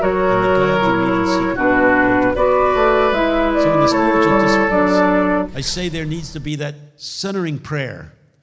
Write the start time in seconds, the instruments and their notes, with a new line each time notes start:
0.00 bassoon F#3, clarinet F#4, oboe A#4, flute C#5
0.81 clarinet E4
1.55 bassoon B2, clarinet D4, oboe F#4, flute B4
2.35 bassoon B3, clarinet F#4, oboe B4, flute D5
2.74 bassoon A3
3.11 bassoon G#3, clarinet E4, flute E5
3.54 flute D5
3.90 bassoon A3, oboe A4, flute C#5
4.27 bassoon G3
4.69 bassoon F#3, clarinet D4, flute D5